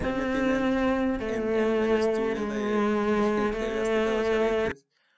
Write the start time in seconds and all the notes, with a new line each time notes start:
0.02 C4
1.19 A3
2.36 G#3
3.53 A3